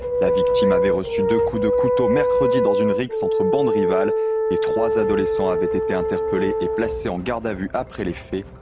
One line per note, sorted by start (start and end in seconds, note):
0.00 1.03 B4
1.03 1.52 A#4
1.52 3.05 B4
3.09 7.19 A4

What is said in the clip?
La victime avait reçu deux coups de couteau mercredi dans une rixe entre bandes rivales et trois adolescents avaient été interpellés et placés en garde à vue après les faits.